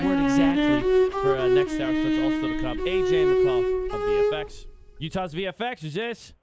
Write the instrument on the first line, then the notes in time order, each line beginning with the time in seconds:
viola
0.00 C#4
0.55 D4
0.80 F#4
1.12 G4
1.38 F#4
1.66 D#4
2.78 F#4
3.89 G#4